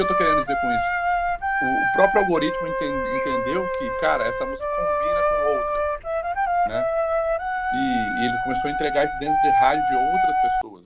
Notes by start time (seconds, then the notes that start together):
0.00 D5
0.46 F5
1.40 G5
2.33 C5
4.59 D5
6.03 E5
6.22 F5
6.35 G5
6.46 F5
6.70 E5
7.38 F#5
9.25 G5
9.69 F#5